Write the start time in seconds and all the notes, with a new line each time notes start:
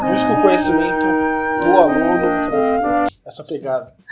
0.00 C4 D#4 D#5 G#5
0.31 D4
0.62 D#4 A#4 G5
1.57 D4 F4
1.84 C4 D#4 D#5
2.18 A#3 D4
2.50 A3 C4 F5
2.80 B3 D4 D5